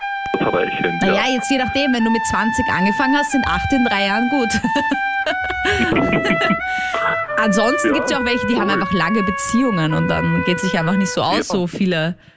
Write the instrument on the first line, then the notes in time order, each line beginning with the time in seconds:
trumpet
0.00 G5
1.99 A5
3.29 G5
4.62 A5
4.92 G5
5.27 F#5
5.94 E5
6.59 F#5
6.92 E5
7.27 D5
7.92 B4
8.58 C#5
9.88 B4